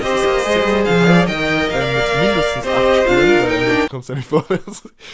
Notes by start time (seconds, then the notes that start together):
0.00 C4 G4 C5 D#5
0.24 A#3
0.43 G#3 G#4
0.64 G3
0.85 F3 F5
1.07 D5
1.26 D#3 A#4 D#5 G5
1.69 A#3 F5
1.80 D5
2.62 C4 G4 C5 D#5
3.05 D4 F4 F5
3.25 A#4
3.44 D#4 G5
3.68 D4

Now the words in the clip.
Es ist sehr, sehr viel Highway äh, mit mindestens acht Spuren, weil ansonsten kommst du ja nicht vorwärts.